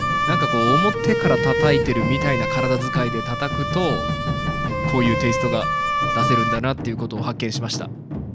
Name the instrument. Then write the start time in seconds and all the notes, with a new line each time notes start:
viola
0.00 D5
0.93 A#4
1.90 C5
2.81 D5
4.69 C5
5.61 D5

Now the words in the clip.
なんかこう表から叩いてるみたいな体使いで叩くとこういうテイストが出せるんだなっていうことを発見しました。